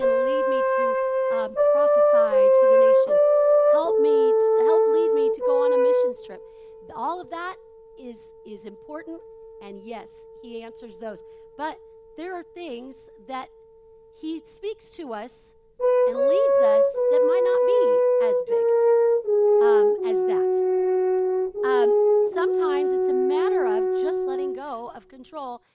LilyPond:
\new Staff \with { instrumentName = "horn" } { \time 4/4 \tempo 4 = 78 c''2 d''4 c''4 | d''4 a'2 b'4 | a'1~ | a'1~ |
a'1~ | a'8 b'8 cis''4 b'2 | ais'4 gis'4 fis'2 | gis'4 fis'2. | }